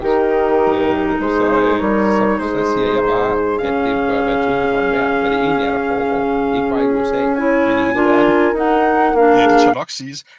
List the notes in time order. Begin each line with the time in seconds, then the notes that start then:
0.00 D#3 D#4 G4 A#4
1.19 G#3 G#4 C5
1.78 G3 A#4 C#5
2.39 G#3 G#4 C5
3.00 G#2
3.58 C#3 C#4 F5
6.74 C#4 G#4
7.34 E4 C#5 G#5
7.94 D4 F4 A#4
8.53 D#4 F#5
9.13 A#3 D4 F5
9.42 G#4